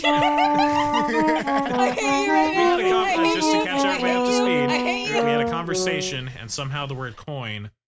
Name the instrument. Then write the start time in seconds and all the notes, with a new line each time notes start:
saxophone
0.00 D4
1.11 D#4
1.40 C#4
1.66 B3
1.98 C#4
2.25 D#4
2.53 F4
2.78 F#4
3.11 E4
3.37 D#4
3.67 C#4
3.95 B3
5.07 A#3
5.61 F#3